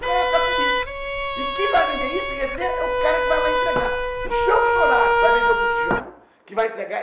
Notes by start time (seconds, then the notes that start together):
0.01 B4
0.86 C#5
2.59 B4
4.30 A#4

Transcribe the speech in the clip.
cara vai ficar feliz. E quem vai vender isso é o cara que vai lá entregar. O seu funcionário vai vender o botijão que vai entregar.